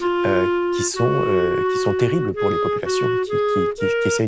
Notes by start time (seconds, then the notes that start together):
0.00 F4
0.93 F#4
2.33 G#4
2.82 F#4
3.26 G#4
3.77 A#4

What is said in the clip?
euh, qui, sont, euh, qui sont terribles pour les populations qui, qui, qui, qui essayent